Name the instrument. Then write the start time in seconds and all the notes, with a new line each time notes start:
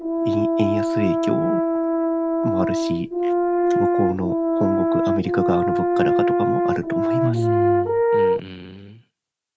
horn
0.00 E4
3.11 F4
4.20 E4
5.23 F4
6.82 E4
7.33 F4
7.85 A#4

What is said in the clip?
円円安影響もあるし、向こうの本国アメリカ側の物価高とかもあると思いうます。ん。うんうん。